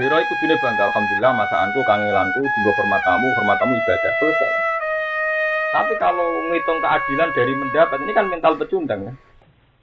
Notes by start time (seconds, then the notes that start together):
0.00 G#5
1.22 F#5
2.43 G#5
3.02 F#5
3.61 E5
4.79 D#5
6.01 C#5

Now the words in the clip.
hero itu dunia bangga. Alhamdulillah masakanku, kangelanku, tinggal hormat tamu, hormat tamu ibadah. Selesai kan. Tapi kalau ngitung keadilan dari mendapat, ini kan mental pecundang kan.